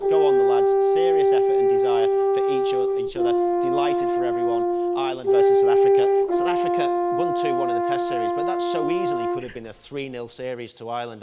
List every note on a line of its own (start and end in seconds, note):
0.00 3.14 G4
3.14 5.23 F4
5.23 6.28 G4
6.28 9.44 F4